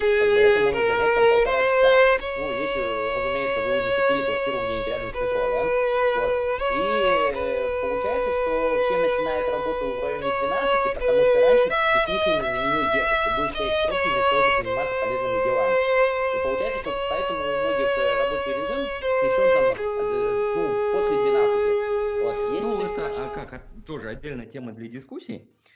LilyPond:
\new Staff \with { instrumentName = "violin" } { \time 4/4 \tempo 4 = 82 gis'4 ais'4 c''4 cis''4~ | cis''2. b'4~ | b'4 cis''4 b'2~ | b'2 cis''4 b'4 |
e''8 dis''8 e''4. dis''8 cis''4 | c''2. cis''4~ | cis''2 c''4 gis'4~ | gis'1 | }